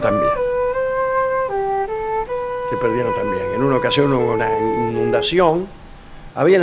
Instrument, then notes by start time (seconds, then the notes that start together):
flute
0.00 D5
0.35 B4
0.72 C5
1.48 G4
1.87 A4
2.27 B4
4.17 A4
4.91 G#4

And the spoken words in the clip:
también se perdieron también. En una ocasión hubo una inundación, habían